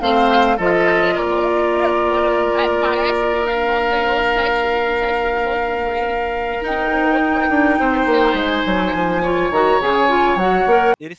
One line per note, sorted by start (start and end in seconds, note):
0.00 0.58 A3
0.00 0.58 C4
0.00 0.56 C5
0.00 0.58 F5
0.56 1.16 F3
0.56 3.46 F4
0.56 1.14 A4
0.56 1.16 D#5
1.15 6.63 A#3
1.15 7.78 A#4
1.15 3.46 D5
3.46 6.61 D4
3.46 6.63 F5
6.61 9.20 D#4
6.61 7.49 D#4
6.61 8.38 G5
7.49 7.78 D4
7.79 8.05 C4
7.79 9.22 C5
8.05 8.33 A#3
8.33 8.62 G#3
8.40 9.52 G#5
8.65 8.93 F#3
8.93 9.50 F3
9.22 9.52 F4
9.22 10.94 C#5
9.50 9.79 D#3
9.50 9.81 F#4
9.50 9.81 A#5
9.81 10.35 C#3
9.81 10.09 G#4
9.81 10.37 G#5
10.09 10.37 F4
10.35 10.64 F#3
10.35 10.69 F#4
10.35 10.94 F#5
10.66 10.94 A#3
10.66 10.94 A#4